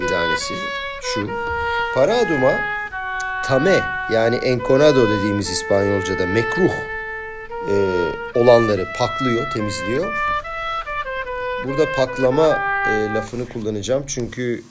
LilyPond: \new Staff \with { instrumentName = "oboe" } { \time 4/4 \tempo 4 = 144 b'4 cis''4. b'8 ais'4~ | ais'4 gis'2 fis'4~ | fis'2. b'4~ | b'4 a'2.~ |
a'2 ais'2 | d''4 e''2 c''4 | d''4 e''4 d''8 c''8 b'4 | c''4 b'8 a'8 g'2 | }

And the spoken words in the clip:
bir tanesi şu. Para aduma tame yani enconado dediğimiz İspanyolca'da mekruh e, olanları paklıyor, temizliyor. Burada paklama e, lafını kullanacağım çünkü